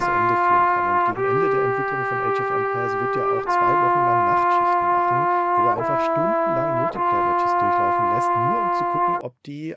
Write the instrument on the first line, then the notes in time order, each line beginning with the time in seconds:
trombone
0.00 F4
1.15 G4
3.46 F4
5.78 E4
6.94 F4